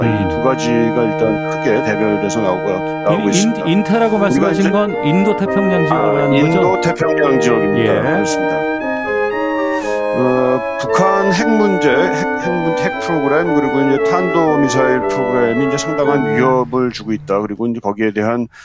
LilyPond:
<<
  \new Staff \with { instrumentName = "trumpet" } { \time 4/4 \tempo 4 = 116 g''1~ | g''1~ | g''4. f''4 dis''4 f''8~ | f''4. dis''2 g''8~ |
g''4 gis''4 ais''4 gis''4~ | gis''4 a''4 fis''2 | g''2 fis''4 e''4 | d''4 e''2 fis''4 | }
  \new Staff \with { instrumentName = "horn" } { \time 4/4 ais'1~ | ais'1~ | ais'2 gis'8 g'4 c''8~ | c''8 ais'8 f'8 g'2 ais'8~ |
ais'4 dis''8 c''8 cis''4 c''4 | cis''2 a'2 | b'4 a'2~ a'8 g'8 | fis'4 b'4 a'2 | }
  \new Staff \with { instrumentName = "trombone" } { \time 4/4 dis'1~ | dis'1~ | dis'4. d'4 dis'4.~ | dis'8 d'4 ais2 dis'8~ |
dis'4. gis'4 g'8 dis'4 | e'2 d'2~ | d'4 e'4 d'4 cis'4 | d'2 cis'4 a4 | }
  \new Staff \with { instrumentName = "tuba" } { \time 4/4 dis1~ | dis1 | f8 g8 gis8 ais4 c'8 ais8 gis8~ | gis8 ais4 dis2 dis'8 |
d'8 dis'8 c'8 gis8 dis'4 gis4 | cis'4 a4 d'4 c'4 | b4 cis'4 d'4 a4 | b8 a8 g4 a4 d4 | }
>>